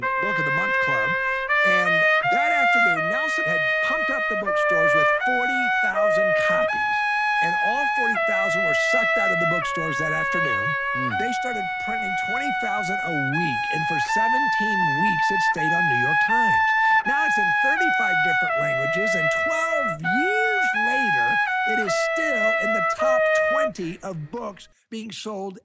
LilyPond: \new Staff \with { instrumentName = "trumpet" } { \time 4/4 \tempo 4 = 81 c''2 d''8 dis''8 f''4 | dis''2 d''4 fis''4 | dis''4 gis''2 e''4~ | e''4 cis''2 fis''4~ |
fis''2 gis''4 a''4~ | a''4 gis''4 a''4 gis''4 | fis''4 e''2 fis''4 | gis''4 fis''8 e''4. dis''4 | }